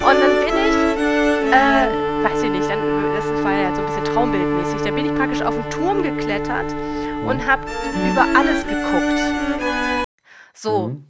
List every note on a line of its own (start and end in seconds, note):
0.00 0.47 D4
0.00 0.48 F#4
0.00 9.60 A4
0.00 0.47 D5
0.48 0.98 C#4
0.48 0.97 E4
0.48 0.96 E5
0.96 1.41 D4
0.96 1.42 D4
0.96 1.44 F#5
1.41 1.90 A3
1.41 1.89 C#4
1.41 1.93 E5
1.91 7.67 D3
1.91 7.80 D4
1.91 7.67 F#5
7.67 7.92 A#3
7.67 8.39 A5
7.81 7.92 C#4
7.92 8.15 F#3
7.92 8.15 D4
8.15 8.63 C#4
8.15 8.63 E4
8.40 8.64 G5
8.64 9.36 D4
8.64 10.04 D4
8.64 9.59 F#5
9.37 9.58 C#4
9.58 10.04 B3
9.58 10.04 B4
9.58 10.04 G#5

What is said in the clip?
Und dann bin ich, äh, weiß ich nicht, dann, das war ja so ein bisschen traumbildmäßig, dann bin ich praktisch auf einen Turm geklettert mhm. und habe über alles geguckt. So, mhm.